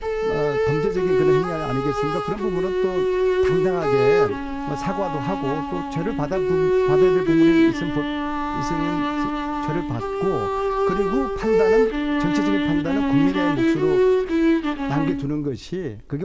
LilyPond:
\new Staff \with { instrumentName = "viola" } { \time 4/4 \tempo 4 = 126 a'2 fis'4 gis'4~ | gis'4 fis'2. | gis'4 cis'2.~ | cis'4~ cis'16 fis'2 e'8.~ |
e'16 d'2.~ d'8.~ | d'4 g'2. | a'4 d'2 cis'4 | d'8 e'8 fis'4 e'8. d'16 cis'4 | }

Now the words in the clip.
어, 범죄적인 그런 행위 아니겠습니까? 그런 부분은 또 당당하게 사과도 하고 또 죄를 받아 받아야 될 부분이 있으면 있으면 죄를 받고 그리고 판단은 전체적인 판단은 국민의 몫으로 남겨두는 것이 그게